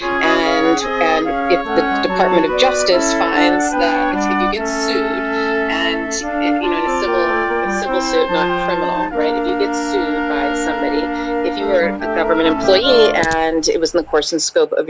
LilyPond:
<<
  \new Staff \with { instrumentName = "flute" } { \time 4/4 \tempo 4 = 145 cis''8 dis''8 f''8 fis''8 gis''4 f''4 | fis''4 a''4 d''4 e''4 | fis''4 g''4 fis''4 e''4~ | e''2. f''4 |
a''4 g''2. | a''8 g''8 a''4 f''2~ | f''1~ | f''4 e''2 d''4 | }
  \new Staff \with { instrumentName = "oboe" } { \time 4/4 gis'4 cis''4 dis''4 cis''4~ | cis''2 b'4 a'4~ | a'4 b'8 cis''8 d''4 a'4~ | a'1 |
d''2. c''4~ | c''2 ais'2~ | ais'1~ | ais'4 g'8 ais'8 a'8 g'8 f'4 | }
  \new Staff \with { instrumentName = "clarinet" } { \time 4/4 f'8 fis'8 gis'2. | cis'4 fis'2 e'4 | d'2. cis'4~ | cis'2. d'4 |
f'2. e'4 | f'4. dis'8 d'2~ | d'1~ | d'2 cis'4 a4 | }
  \new Staff \with { instrumentName = "bassoon" } { \time 4/4 cis'2 c'4 cis'4 | a8 gis8 fis4 b4 cis'4 | d'4 b4 g4 a4~ | a2. d'4~ |
d'8 c'8 ais8 a8 ais8 g8 c'4 | f2 ais2~ | ais1 | a8 g8 a4 a,4 d4 | }
>>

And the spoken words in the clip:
and and if the Department of Justice finds that if you get sued and you know in a civil a civil suit not criminal right if you get sued by somebody if you were a government employee and it was in the course and scope of